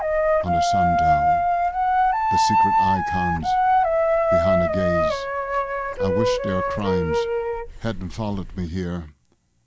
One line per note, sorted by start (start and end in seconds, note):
0.00 0.43 D#5
0.44 1.72 F5
1.72 2.11 F#5
2.11 2.95 A5
2.95 3.38 G#5
3.42 3.84 F#5
3.84 4.68 E5
4.68 5.10 D#5
5.10 5.95 C#5
5.97 6.37 B4
6.37 6.80 C#5
6.83 7.68 A#4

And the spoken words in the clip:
on a sundial, the secret icons behind a gaze. I wish their crimes hadn't followed me here.